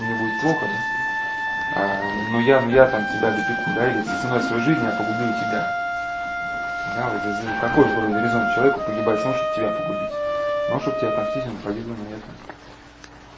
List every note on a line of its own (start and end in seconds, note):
0.00 1.99 A5
1.99 2.67 A#5
2.70 4.04 G5
4.05 7.42 F5
7.45 8.10 G5
8.10 8.76 F5
8.76 10.10 D#5
10.10 10.77 D5
10.79 11.47 D#5